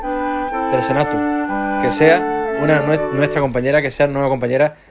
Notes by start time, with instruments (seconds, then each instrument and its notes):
0.00 bassoon B3, clarinet D4, oboe B4, flute G5
0.50 bassoon C4, clarinet E4, oboe A4
0.97 clarinet D4, bassoon D4, flute F#5
1.47 bassoon G3, oboe B4, flute G5
1.96 bassoon A3, oboe A4, flute F#5
2.45 clarinet C#4, flute E5
2.69 flute D5
2.93 bassoon D3, clarinet F#4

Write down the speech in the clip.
del Senato. Que sea una nue- nuestra compañera, que sea nueva compañera